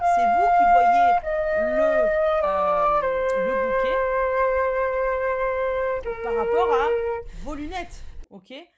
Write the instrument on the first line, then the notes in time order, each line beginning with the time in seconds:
flute
0.00 F5
1.22 D#5
2.42 D5
3.01 C5
6.04 A#4